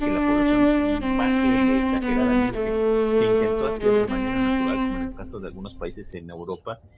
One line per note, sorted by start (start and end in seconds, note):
0.00 1.01 D4
1.01 2.02 C4
2.02 2.53 B3
2.54 3.80 A3
3.80 4.06 G#3
4.08 5.10 C4